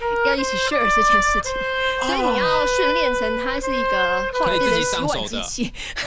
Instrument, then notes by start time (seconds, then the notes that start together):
oboe
0.00 A#4
0.37 C5
0.71 D5
1.44 C5
2.18 B4
3.61 C5
4.33 B4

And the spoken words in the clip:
要一起 share 这件事情，所以你要训练成他是一个后来变成洗碗机器。